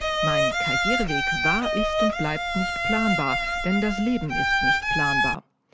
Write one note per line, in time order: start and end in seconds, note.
0.00 0.52 D#5
0.52 1.05 F5
1.08 1.61 G5
1.62 2.12 D#5
2.12 4.26 F5
4.29 4.82 G5
4.82 5.35 G#5